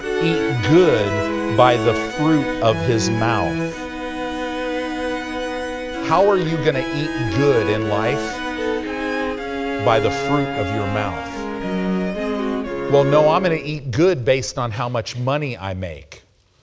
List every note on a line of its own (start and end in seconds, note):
0.00 0.27 D4
0.00 0.29 F#4
0.00 0.54 A4
0.00 1.04 F#5
0.27 0.54 C#4
0.27 0.55 E4
0.54 0.80 B3
0.54 1.06 D#4
0.54 1.58 B4
0.80 1.07 A3
1.04 2.12 E4
1.04 1.31 E5
1.11 1.59 G#3
1.32 2.64 F#5
1.58 2.10 A3
1.58 2.10 C#5
2.10 2.63 B3
2.10 2.68 D#4
2.10 7.27 B4
2.66 2.91 E3
2.66 3.71 E4
2.66 3.71 G#5
2.91 3.17 F#3
3.20 3.45 G#3
3.45 3.71 E3
3.71 5.94 B3
3.71 5.93 D#4
3.71 6.71 F#5
5.93 6.21 C#4
5.93 6.20 E4
6.21 6.47 D#4
6.21 6.46 F#4
6.46 6.73 B3
6.46 6.72 D#4
6.71 6.99 E4
6.71 8.31 E4
6.71 7.76 G#5
7.02 7.28 D#4
7.29 7.53 C#4
7.29 8.33 C#5
7.53 7.78 B3
7.78 8.30 A3
7.78 8.85 F#5
8.30 8.83 B3
8.30 9.36 D#4
8.30 8.57 B4
8.57 8.82 A4
8.82 9.37 C4
8.82 11.06 G#4
8.82 9.37 G#5
9.37 12.14 C#4
9.37 9.90 C#4
9.37 11.60 F5
9.90 10.56 C#3
10.56 10.81 C#4
10.81 11.07 C4
11.07 11.33 A#3
11.07 12.12 A#4
11.35 11.61 G#3
11.60 12.13 F#3
11.60 12.63 D#5
12.13 12.66 G#3
12.13 12.66 C4
12.13 12.38 G#4
12.38 12.64 F#4
12.63 13.71 C#3
12.63 13.72 G#3
12.63 13.69 F4
12.63 13.68 C#5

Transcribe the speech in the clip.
eat good by the fruit of his mouth. How are you going to eat good in life? By the fruit of your mouth. Well, no, I'm going to eat good based on how much money I make.